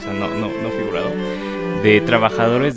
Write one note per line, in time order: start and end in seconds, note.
0.00 0.48 G#3
0.00 0.91 E4
0.00 0.48 B4
0.00 0.46 E5
0.46 0.71 A3
0.46 1.38 A4
0.46 0.91 C5
0.71 0.91 G3
0.91 1.36 F#3
0.91 1.83 D4
0.91 1.13 D5
1.18 1.37 C5
1.36 1.57 G3
1.36 2.28 G4
1.36 2.04 B4
1.57 1.80 F3
1.82 2.28 E3
1.82 2.28 E4
2.04 2.27 C5
2.28 2.51 F#3
2.28 2.49 A3
2.28 2.72 F#4
2.28 2.72 D5
2.49 2.72 G#3
2.49 2.72 B3